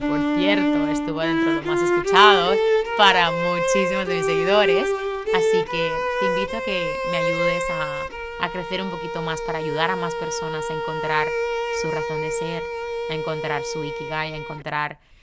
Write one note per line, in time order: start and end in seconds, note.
0.00 1.21 D4
1.21 1.62 E4
1.64 2.04 F4
2.04 2.44 G4
2.45 2.84 A4
2.84 3.24 A#4
3.24 4.04 C5
4.04 5.25 G4
5.25 5.66 A4
5.66 6.47 B4
6.47 8.09 C5
8.10 14.59 A#4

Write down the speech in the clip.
por cierto estuvo dentro de los más escuchados para muchísimos de mis seguidores. Así que te invito a que me ayudes a, a crecer un poquito más para ayudar a más personas a encontrar su razón de ser, a encontrar su ikigai, a encontrar